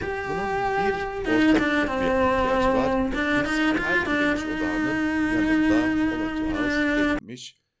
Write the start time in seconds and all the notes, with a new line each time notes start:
0.01 G4
1.25 D#4
1.58 D4
1.87 C4
3.14 D4
3.44 D#4
3.77 F4
4.06 D4
4.36 D#4
6.55 D4